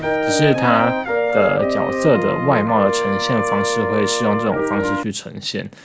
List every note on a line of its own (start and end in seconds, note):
0.00 0.26 D#4
0.00 0.55 A#4
0.00 0.80 D#5
0.00 0.53 G5
0.26 0.51 D4
0.51 1.04 C4
0.51 1.06 D#4
0.51 0.79 G#5
0.79 1.06 C5
0.79 1.05 G5
1.05 1.61 A#3
1.05 1.33 A#4
1.05 1.86 D5
1.05 1.58 F5
1.36 1.58 G#4
1.58 2.13 C4
1.58 2.11 G4
1.58 2.67 D#5
1.87 2.14 C5
2.13 2.64 F3
2.13 4.52 F4
2.13 2.40 A#4
2.42 2.64 A4
2.64 4.50 A#3
2.64 5.03 A#4
2.64 4.51 D5
4.51 4.78 D#4
4.51 4.81 G4
4.51 5.03 A#4
4.79 5.03 D4
4.79 5.03 F4